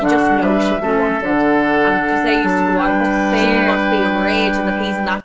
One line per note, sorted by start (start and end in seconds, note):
0.00 0.40 D3
0.00 0.80 D4
0.00 0.42 F#4
0.00 0.43 F#5
0.41 0.80 G3
0.41 0.82 B4
0.41 1.23 E5
0.80 1.20 A3
0.80 1.21 C#4
0.80 2.80 A4
1.21 2.42 D3
1.21 5.20 D4
1.21 2.43 F#5
2.43 2.83 F#3
2.43 2.78 A5
2.78 5.20 B4
2.78 5.18 G5
2.85 5.20 G3